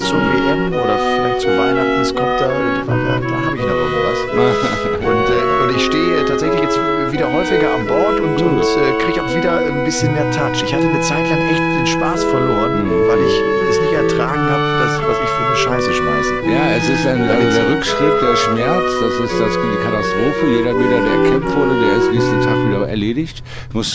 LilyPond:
<<
  \new Staff \with { instrumentName = "oboe" } { \time 4/4 \tempo 4 = 84 ais'4 dis''4 fis''8 e''8 dis''8 cis''8 | b'8 cis''8 dis''4 e''4 fis''8 e''8 | dis''4 e''4 fis''4 e''8 fis''8~ | fis''2. gis''4~ |
gis''4 e''4 cis''2 | fis''4 e''4 d''4 gis''4 | fis''4 e''4 dis''4 cis''4~ | cis''4 b'4 ais'4 b'4 | }
  \new Staff \with { instrumentName = "viola" } { \time 4/4 fis'1~ | fis'4 b'2 cis''4 | gis'2 b'2 | cis''4 b'2.~ |
b'2 a'2 | d''4 cis''4 b'2 | ais'4 b'8 cis''8 dis''8 b'4. | ais'4 b'8 g'8 fis'2 | }
  \new Staff \with { instrumentName = "clarinet" } { \time 4/4 cis'4 b4 cis'4 b8 cis'8 | dis'8 e'8 fis'4 gis'4 fis'4~ | fis'4 e'4 dis'4 e'4~ | e'2 dis'4 e'4~ |
e'2. fis'8 g'8 | a'4.~ a'16 g'16 fis'4 e'8 dis'8 | cis'4 gis'4 fis'4 gis'4 | fis'8 e'8 d'4 cis'8 d'16 e'16 d'4 | }
  \new Staff \with { instrumentName = "tuba" } { \time 4/4 fis4 b4 ais4 b4 | b,4 b8 ais8 gis4 ais4 | c'4 cis'4 b8 a8 gis4 | a4 b4 b,4 e4~ |
e4 gis4 a8 g8 fis8 e8 | d4 a4 b4 e4 | fis4 gis8 ais8 b4 f4 | fis4 g8 e8 fis4 b,4 | }
>>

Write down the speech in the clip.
zur mhm. WM oder vielleicht zu Weihnachten. Es kommt da, da, da habe ich noch irgendwas. und äh, und ich stehe tatsächlich jetzt wieder häufiger an Bord und und äh, kriege auch wieder ein bisschen mehr Touch. Ich hatte eine Zeit lang echt den Spaß verloren, mhm. weil ich es nicht ertragen habe, das was ich für eine Scheiße schmeiße. Ja, es ist ein, also der Rückschritt, der Schmerz, das ist das, die Katastrophe. Jeder Meter, der erkämpft wurde, der ist nächsten Tag wieder erledigt. Musst